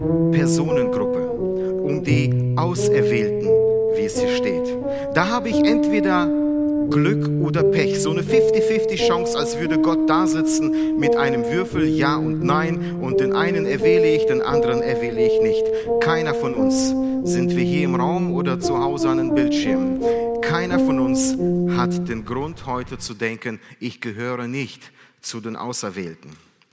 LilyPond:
\new Staff \with { instrumentName = "tuba" } { \time 4/4 \tempo 4 = 87 e4 b4 fis4 b,4 | gis4 a4 b4 cis'4 | d'2 d4 g4 | a4 ais4 dis'2 |
ais4 dis4 f4 g4 | a4 ais4 a4 ais4 | c'4 f2 f'8 e'8 | d'8 c'8 ais4 c'4 f4 | }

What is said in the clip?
Personengruppe, um die Auserwählten, wie es hier steht. Da habe ich entweder Glück oder Pech. So eine 50-50 Chance, als würde Gott da sitzen mit einem Würfel, ja und nein, und den einen erwähle ich, den anderen erwähle ich nicht. Keiner von uns, sind wir hier im Raum oder zu Hause an den Bildschirmen, keiner von uns hat den Grund heute zu denken, ich gehöre nicht zu den Auserwählten.